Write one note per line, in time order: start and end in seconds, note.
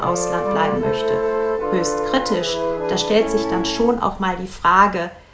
0.00 0.42 F3
0.00 0.79 F4
0.00 2.37 A4
0.00 0.79 D5
0.43 0.80 G3
0.79 1.59 A3
0.79 1.58 E4
0.79 1.58 C5
1.58 2.39 D3
1.58 2.39 F4
1.58 3.16 B4
2.37 3.20 E3
2.37 2.78 E4
2.37 3.16 G#4
2.78 3.15 D4
3.15 3.99 A2
3.15 3.94 C#4
3.15 3.98 E4
3.15 3.97 A4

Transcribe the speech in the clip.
Ausland bleiben möchte, höchst kritisch, da stellt sich dann schon auch mal die Frage,